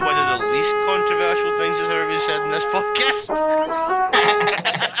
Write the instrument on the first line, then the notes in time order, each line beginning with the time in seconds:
trombone
0.00 F#4
0.39 G#4
3.30 D#4
3.68 E4
3.88 F#4
4.13 G#4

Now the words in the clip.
one of the least controversial things that's ever been said in this podcast.